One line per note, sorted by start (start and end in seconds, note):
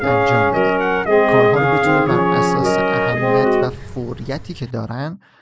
0.00 1.05 C#4
0.00 0.53 C#4
0.00 0.53 G#4
0.00 0.52 F5
0.53 1.05 F#3
0.53 1.05 A#4
0.53 0.79 D#5
0.80 1.05 F#5
1.05 1.56 G#3
1.05 1.57 C4
1.05 2.61 G#4
1.05 1.55 D#5
1.55 1.82 C#3
1.55 1.82 C#4
1.55 2.06 F5
1.82 2.07 D#3
1.82 2.08 C4
2.06 2.59 F3
2.06 3.15 C#4
2.06 2.59 C#5
2.60 3.12 F#3
2.60 3.13 A#4
2.60 3.67 D#5
3.13 3.66 G#3
3.13 3.71 C4
3.13 3.39 G#4
3.41 3.67 F#4